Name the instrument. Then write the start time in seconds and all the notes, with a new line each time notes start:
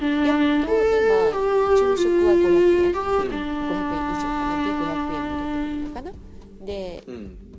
viola
0.00 D4
0.67 A4
1.32 G4
1.96 F4
2.94 G4
3.31 D4